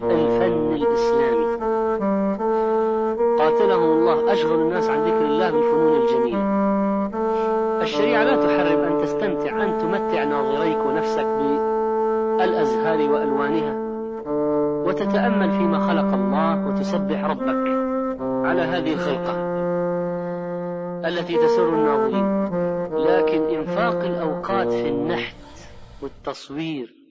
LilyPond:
\new Staff \with { instrumentName = "bassoon" } { \time 4/4 \tempo 4 = 76 ais,4 ais4 a8 g8 a4 | ais2 a4 ais4 | g4 a4 d2 | a1~ |
a2 d4 g4~ | g2 c'4 c4 | f2. ais8 a8 | g8 f8 dis4 f4 ais,4 | }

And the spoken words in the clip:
الفن الإسلامي. قاتلهم الله أشغل الناس عن ذكر الله بالفنون الجميلة. الشريعة لا تحرم أن تستمتع أن تمتع ناظريك ونفسك بالأزهار وألوانها وتتأمل فيما خلق الله وتسبح ربك. على هذه الخلقة التي تسر الناظرين. لكن إنفاق الأوقات في النحت والتصوير